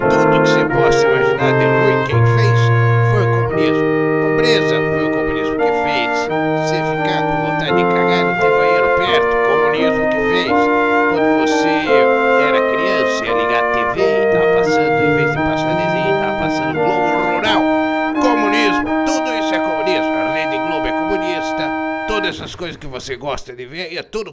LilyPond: <<
  \new Staff \with { instrumentName = "trumpet" } { \time 4/4 \tempo 4 = 86 f'4 ais'4 c''4 cis''4~ | cis''4 dis''2. | f''4 g''2 f''4~ | f''4 d''4 dis''4 f''4 |
g''4 f''4 dis''4 d''4 | dis''4 f''4 g''2 | f''4 g''4 gis''4 g''4~ | g''1 | }
  \new Staff \with { instrumentName = "horn" } { \time 4/4 c'4 f'8 g'8 a'4 ais'4~ | ais'1~ | ais'2. a'4 | c''4 ais'4. a'8 ais'4~ |
ais'4 c''2 ais'4~ | ais'1~ | ais'1~ | ais'1 | }
  \new Staff \with { instrumentName = "trombone" } { \time 4/4 a4 ais4 dis'4 f'4~ | f'4 g'2. | d'4 dis'4 d'4 c'4 | f'2 dis'4 f'4 |
dis'8 d'8 c'2 f'4 | ais2 dis'2 | d'4 dis'4 f'4 dis'4~ | dis'1 | }
  \new Staff \with { instrumentName = "tuba" } { \time 4/4 dis4 cis4 c4 ais,4~ | ais,4 dis2 dis'4 | ais4 dis2 f4 | a4 ais4 c'4 d'4 |
dis'4 a2 ais4 | g8 f8 dis8 d8 dis8 f8 g8 dis8 | ais4 dis'4 d'4 dis'4~ | dis'1 | }
>>